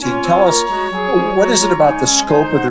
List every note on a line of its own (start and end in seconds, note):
0.00 0.22 C#4
0.00 0.69 F4
0.00 2.27 C#5
0.00 0.45 G#5
0.22 0.44 C4
0.45 0.69 A#3
0.45 0.90 A#5
0.69 0.91 G#3
0.69 0.92 F#4
0.91 1.13 F#3
0.91 1.36 G#4
0.91 1.37 G#5
1.14 1.35 F3
1.35 1.80 F#3
1.35 1.58 F#4
1.35 1.80 A#5
1.58 1.81 F4
1.80 2.68 G#3
1.80 2.03 D#4
1.80 2.48 G#5
2.03 2.25 C#4
2.27 2.68 D#4
2.27 2.68 C5
2.53 2.68 F#5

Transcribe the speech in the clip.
team, tell us what is it about the scope of the